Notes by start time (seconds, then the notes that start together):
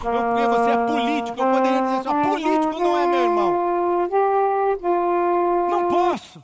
0.02 A#3
1.35 C4
2.05 D4
2.40 D#4
2.75 F4
4.08 G4
4.78 F4